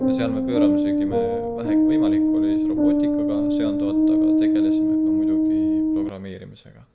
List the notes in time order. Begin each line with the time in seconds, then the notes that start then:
0.00 C4
0.53 D4
1.11 A#3
1.64 D#4
2.77 D4
3.87 D#4